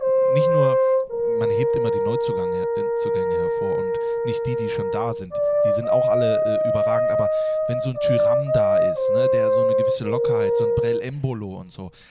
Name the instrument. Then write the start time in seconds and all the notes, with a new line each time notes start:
horn
0.00 C5
1.09 A#4
5.30 D5
5.82 D#5
7.94 D5
8.45 D#5
8.95 C5
10.03 A#4